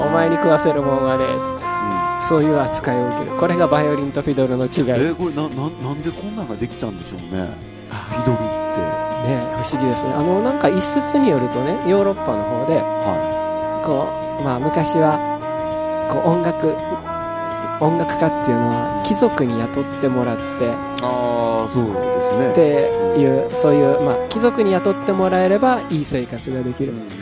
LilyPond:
\new Staff \with { instrumentName = "trombone" } { \time 4/4 \tempo 4 = 74 d'4 c'4 f'4 dis'8 d'8 | c'4 f'2.~ | f'2 dis'2 | d'2. dis'4~ |
dis'2 d'4 dis'4~ | dis'4 e'4 d'2 | cis'2. b4 | ais4 b4 cis'2 | }